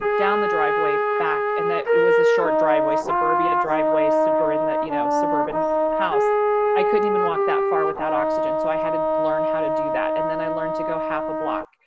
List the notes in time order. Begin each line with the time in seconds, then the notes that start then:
0.01 G#4
1.85 A#4
2.43 D#4
3.08 F4
3.67 D#4
4.88 D4
5.52 D#4
6.11 G#4
7.33 G4
7.98 D#4